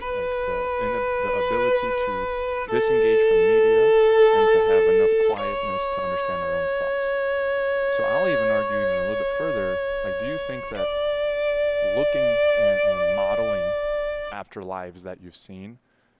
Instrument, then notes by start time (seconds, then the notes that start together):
violin
0.00 B4
2.67 A4
5.37 C#5
10.76 D5